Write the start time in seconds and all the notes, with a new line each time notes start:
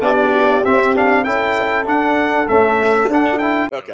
0.00 B3 D4 G4 D5
0.64 C4 E5
0.95 D4 F5
1.23 C#4 E4 A4 G5
1.85 D4 F#5
2.48 A3 C#4 E5
3.07 D4 F#5
3.38 E4 G5